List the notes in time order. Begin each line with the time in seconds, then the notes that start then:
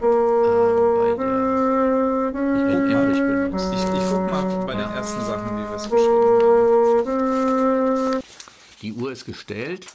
0.00 A#3
1.16 C4
2.32 C#4
3.51 F#3
4.72 G#3
5.89 A#3
7.04 C4